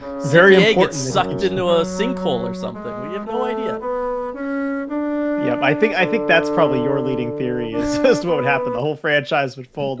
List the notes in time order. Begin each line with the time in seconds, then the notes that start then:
0.00 C#3
1.08 F#2
1.65 F#3
2.73 G#3
3.25 A3
3.80 B3
4.33 C#4
4.88 D4
5.97 D3
7.70 D4
8.26 B3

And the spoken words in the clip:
yeah. very CPA important. Gets sucked into a sinkhole or something. We have no idea. Yep, I think I think that's probably your leading theory is as to what would happen. The whole franchise would fold.